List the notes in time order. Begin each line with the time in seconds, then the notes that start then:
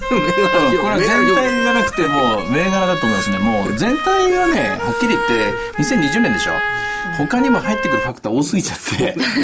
0.01 C5
0.98 C#5
1.43 C5
1.91 D#5
2.37 C#5
3.81 D#5
4.30 C#5
4.56 G#4
4.77 A#4
5.73 G#4
7.37 A#4
7.63 C5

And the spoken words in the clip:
銘柄うんこれは全体じゃなくてもう銘柄だと思いますね。もう全体はね、はっきり言って2020年でしょ 他にも入ってくるファクター多すぎちゃって、